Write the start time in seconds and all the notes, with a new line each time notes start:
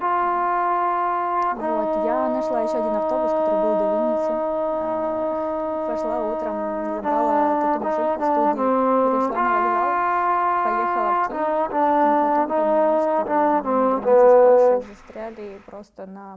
0.00 F4
1.59 D#4
7.02 D4
7.82 D#4
8.19 D4
8.55 C4
9.35 F4
11.31 D#4
11.71 D4
12.47 D#4
13.26 D4
13.63 C4
14.03 B3